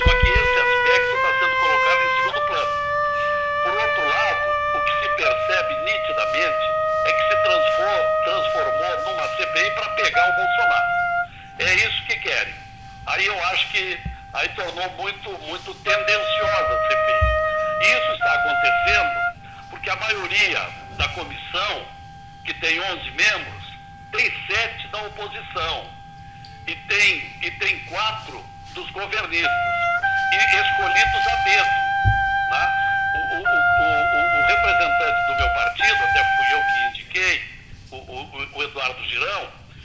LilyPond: \new Staff \with { instrumentName = "trumpet" } { \time 4/4 \tempo 4 = 52 b'4 c''4 d''2~ | d''8 dis''2.~ dis''8~ | dis''8. f''4 g''2~ g''16~ | g''4.~ g''16 dis''2 f''16~ |
f''8. g''2.~ g''16~ | g''1~ | g''4. f''8 g''2~ | g''4 f''2 g''4 | }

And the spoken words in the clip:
Só que esse aspecto está sendo colocado em segundo plano. Por outro lado, o que se percebe nitidamente é que se transformou numa CPI para pegar o Bolsonaro. É isso que querem. Aí eu acho que aí tornou muito, muito tendenciosa a CPI. Isso está acontecendo porque a maioria da comissão, que tem 11 membros, tem sete da oposição e tem, e tem quatro dos governistas, e escolhidos a dedo. Né? O, o, o, o, representante do meu partido, até fui eu que indiquei, o, Eduardo Girão,